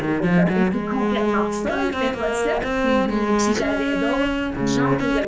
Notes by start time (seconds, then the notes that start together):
0.00 D#3
0.23 F3
0.48 F#3
0.71 G#3
1.69 C#4
1.93 C4
2.14 A#3
2.63 C4
3.09 G#3
3.58 C#4
4.55 C#3
4.99 C#4